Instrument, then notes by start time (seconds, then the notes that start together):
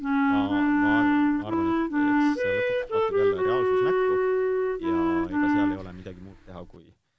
clarinet
0.00 C#4
0.47 D4
1.46 E4
1.89 D4
2.35 B4
2.89 A4
3.11 G4
3.34 F#4
4.78 E4
5.28 D4